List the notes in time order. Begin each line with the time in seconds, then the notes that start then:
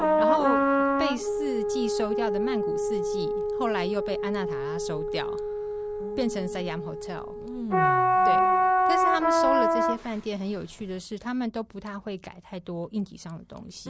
0.00 D#4
0.41 C#4
1.16 G#4
7.71 F#4
9.20 E4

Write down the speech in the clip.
然后被四季收掉的曼谷四季，后来又被安娜塔拉收掉，变成 Siam Hotel，嗯，对。但是他们收了这些饭店，很有趣的是，他们都不太会改太多硬体上的东西。